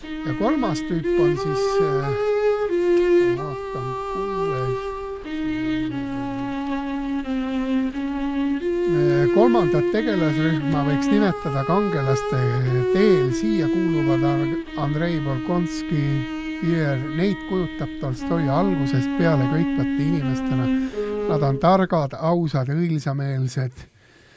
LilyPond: \new Staff \with { instrumentName = "viola" } { \time 4/4 \tempo 4 = 89 dis'4. f'8 g'4 gis'4 | f'4 g'2~ g'8. dis'16~ | dis'8. cis'2 c'4 cis'16~ | cis'8. f'2 dis'4 cis'16~ |
cis'8. gis'2 fis'4 e'16~ | e'4.~ e'16 dis'2~ dis'16~ | dis'2. cis'4~ | cis'2 c'4 gis4 | }